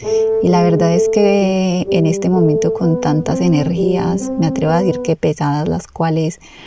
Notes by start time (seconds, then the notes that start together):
0.02 A3
0.46 G#3
0.92 A3
1.39 F#3
1.85 G3
2.33 A3
2.79 B3
3.26 C4
3.76 G3
4.19 C4
4.66 B3